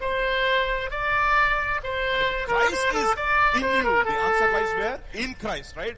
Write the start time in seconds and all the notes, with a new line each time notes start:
0.00 C5
0.90 D5
1.83 C5
2.47 A#4
2.71 C5
2.93 A4
3.16 D5
3.61 C5
3.83 A#4
4.04 A4